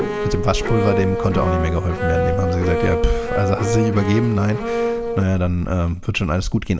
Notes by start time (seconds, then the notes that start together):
0.00 G#3
0.66 A#3
1.32 F#3
1.96 B3
2.64 A#3
3.26 B3
3.61 A#3
3.94 G#3
4.59 A#3